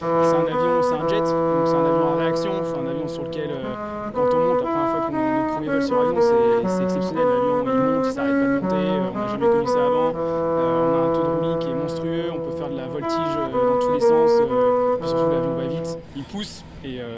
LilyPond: \new Staff \with { instrumentName = "bassoon" } { \time 4/4 \tempo 4 = 120 e4 b4 e2~ | e2.~ e16 gis8.~ | gis16 b4 e'4 dis'4 cis'8 b16~ | b16 ais4 fis4 b4 c'8.~ |
c'16 cis'4 fis4 gis8 ais8 b8.~ | b16 e2.~ e8.~ | e2 e'4 b4 | ais4 b4 e2 | }